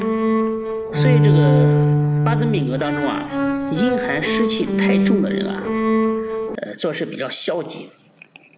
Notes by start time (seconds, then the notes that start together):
0.00 A3
0.94 D3
2.82 D4
3.28 C#4
3.74 B3
4.24 A3
4.65 G3
5.65 A3